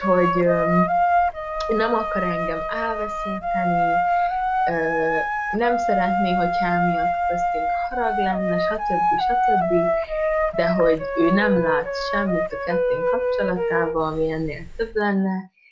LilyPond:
\new Staff \with { instrumentName = "flute" } { \time 4/4 \tempo 4 = 137 cis''4 dis''4 f''4 dis''4~ | dis''2.~ dis''8. f''16~ | f''4.~ f''16 fis''4 gis''4~ gis''16~ | gis''8. f''2.~ f''16~ |
f''2 fis''4 dis''4 | gis''4 fis''4 e''4 dis''4 | e''8 dis''8 cis''4 b'4 cis''4 | dis''8 cis''8 b'2 ais'4 | }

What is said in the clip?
hogy nem akar engem elveszíteni, nem szeretné, hogyha emiatt köztünk harag lenne, stb. stb., de hogy ő nem lát semmit a kettőnk kapcsolatában, ami ennél több lenne,